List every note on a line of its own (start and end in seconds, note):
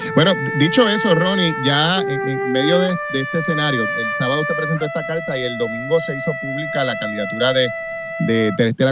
0.00 1.90 A4
1.96 2.87 G4
2.87 4.78 D5
4.79 8.60 E5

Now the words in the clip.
Bueno, dicho eso, Ronnie, ya en, medio de, este escenario, el sábado usted presentó esta carta y el domingo se hizo pública la candidatura de, de Terestela